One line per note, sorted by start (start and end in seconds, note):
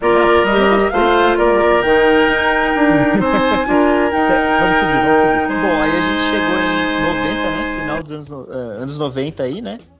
0.01 0.43 A#3
0.01 0.47 F4
0.01 0.92 A#4
0.01 0.45 D5
0.43 0.89 G3
0.43 0.90 D#5
0.50 0.92 G4
0.90 1.37 A3
0.90 1.84 F4
0.90 1.38 C5
0.90 1.35 F5
1.37 1.83 A#3
1.37 3.20 A#4
1.37 1.81 D5
1.81 2.27 D#3
1.81 3.65 D#4
1.81 3.19 G5
2.27 2.72 D#4
2.75 3.19 D4
3.19 3.65 C4
3.19 3.65 C5
3.19 4.11 G#5
3.65 4.12 D4
3.65 4.11 F4
3.65 5.48 A#4
4.11 8.00 D#4
4.11 5.04 D#4
4.11 5.48 G5
5.04 5.48 D#3
5.48 8.00 G#3
5.48 8.00 C5
5.48 8.00 G#5